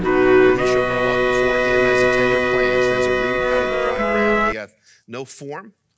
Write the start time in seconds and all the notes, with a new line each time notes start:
0.00 B2 D#4 F#4 B4
0.56 F#4 B4 D#5
3.40 B3
3.67 A#3
3.96 G#3 G#4 E5